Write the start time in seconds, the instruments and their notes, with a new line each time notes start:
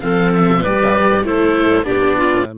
0.00 cello F3, viola C4, clarinet A4, oboe F5
0.34 oboe E5
0.60 cello G3, viola G4, clarinet B4, oboe D5
1.23 cello A3, viola E4, clarinet A4, oboe C5
1.82 cello B3, viola D4, clarinet G4, oboe D5
2.17 clarinet F4